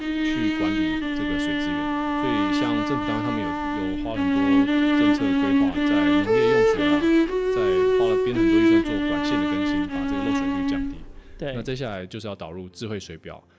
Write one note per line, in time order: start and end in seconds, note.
0.00 1.01 D#4
1.01 4.14 D4
4.15 4.66 C#4
4.66 5.17 D4
5.17 5.70 C#4
5.75 6.25 D4
6.25 6.77 A4
6.77 7.01 D4
7.01 7.27 E4
7.28 8.32 F#4
8.35 8.83 E4
8.83 9.88 D4
9.88 10.93 C#4